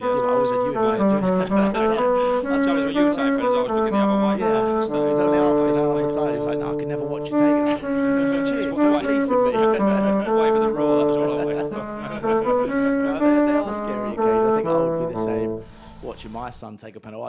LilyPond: \new Staff \with { instrumentName = "bassoon" } { \time 4/4 \tempo 4 = 123 b4. a8 g8 fis8 g8 a8 | b4 cis'4 d'8 cis'8 b8 a8 | g4 a4 d2~ | d2. d'4 |
cis'2 d'8 cis'8 b8 a8 | g4 a4 d2 | gis4 a8 b8 cis'4 d'4 | gis4 a4 e4 a,4 | }